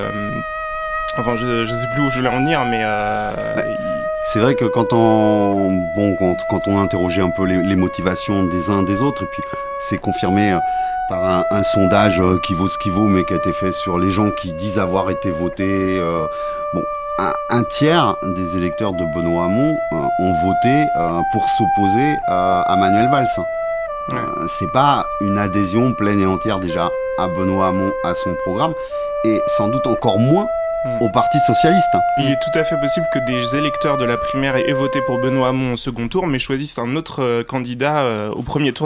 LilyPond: \new Staff \with { instrumentName = "flute" } { \time 4/4 \tempo 4 = 54 dis''4. e''8 fis''4 dis''4 | b'4 e''2 cis''4~ | cis''4 fis''4 e''4 d''4~ | d''4 cis''4 d''2~ |
d''4 e''4 f''4 g''4 | f''4 e''8 d''2~ d''8 | c''2 d''4 e''4 | f''4 e''4 d''4 c''4 | }